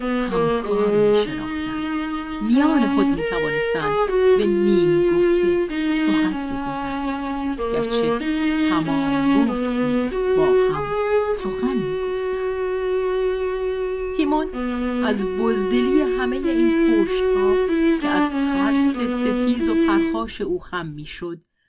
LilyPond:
\new Staff \with { instrumentName = "viola" } { \time 4/4 \tempo 4 = 95 b8 ais8 gis4 dis'2 | cis'4 ais'4 gis'8 fis'8 f'4~ | f'4 dis'4 cis'2 | ais4 dis'4 cis'4 b4 |
fis'4 gis'4 fis'2~ | fis'2. b4 | fis'2 e'4 fis'4 | e'8 d'8 cis'4 b4 e'4 | }